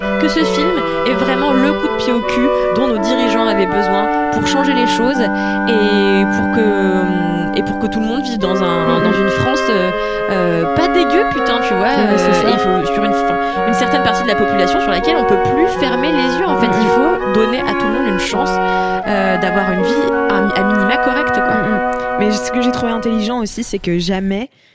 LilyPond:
<<
  \new Staff \with { instrumentName = "flute" } { \time 4/4 \tempo 4 = 82 e''2 b'4 d''4 | e''4 fis''4 a''4 g''4~ | g''2.~ g''8 dis''8~ | dis''2~ dis''8 f''4 fis''8~ |
fis''8 gis''8 fis''8 f''4 fis''4 f''8~ | f''8 fis''4 gis''4 fis''4 gis''8~ | gis''4 fis''4 e''8 dis''8 cis''4 | dis''1 | }
  \new Staff \with { instrumentName = "oboe" } { \time 4/4 b'1 | a'2. b'4~ | b'2.~ b'8 c''8~ | c''2~ c''8 cis''4.~ |
cis''8 dis''4 cis''2~ cis''8~ | cis''4. b'4 ais'4 dis''8 | cis''8 b'8 ais'4 gis'4. fis'8~ | fis'1 | }
  \new Staff \with { instrumentName = "clarinet" } { \time 4/4 b'8 a'8 g'2 fis'4 | e'4 d'2.~ | d'2.~ d'8 g'8~ | g'4. gis'2 ais'8~ |
ais'8 gis'2 ais'4 gis'8~ | gis'8 fis'4. f'8 fis'4. | f'4 fis'4 b4 cis'4 | b1 | }
  \new Staff \with { instrumentName = "bassoon" } { \time 4/4 g8 fis8 e8 fis8 g8 a8 b4 | cis'4 d'4 fis4 g4~ | g2.~ g8 c'8~ | c'4. gis4 cis'4 c'8 |
ais8 c'4 cis'4 fis4 cis'8~ | cis'8 ais4 f4 fis8 ais8 b8 | cis'4 fis4 gis4 ais4 | b1 | }
>>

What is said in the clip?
que ce film est vraiment le coup de pied au cul dont nos dirigeants avaient besoin pour changer les choses et pour que hum, et pour que tout le monde vive dans un Mhm. dans une France euh, euh, pas dégueu putain tu vois Ouais, il faut sur une une certaine partie de la population sur laquelle on peut plus fermer les yeux en fait Mhm. il faut donner à tout le monde une chance d'avoir une vie à, à minima correcte quoi Mm, mm. Mais ce que j'ai trouvé intelligent aussi, c'est que jamais,